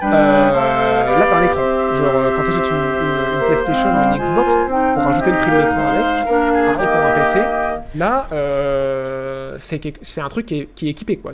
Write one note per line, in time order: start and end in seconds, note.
0.00 0.52 G3
0.00 0.53 D4
0.00 0.52 B4
0.00 0.52 G5
0.52 1.05 A3
0.52 1.05 A4
0.52 1.04 C5
0.52 1.54 F5
1.05 1.57 B3
1.05 3.67 G4
1.05 1.56 D5
1.54 3.39 C4
1.54 5.19 C5
1.54 3.62 E5
3.39 3.65 A#3
3.63 3.91 G#3
3.63 4.17 C4
3.63 4.15 F5
3.91 4.17 G3
4.17 4.43 G#3
4.17 4.69 F4
4.17 4.69 G#5
4.44 4.66 A#3
4.66 5.44 C4
4.66 4.95 D#4
4.66 4.95 G5
4.95 5.21 D4
4.95 5.21 F5
5.19 6.25 D#4
5.19 5.71 G4
5.19 5.46 D#5
5.46 5.72 A#3
5.46 6.77 F5
5.72 6.24 G#3
5.72 6.25 C5
6.25 6.77 A#3
6.25 6.80 D4
6.25 6.51 A#4
6.53 6.77 G#4
6.77 7.81 D#3
6.77 7.86 A#3
6.77 7.81 G4
6.77 7.82 D#5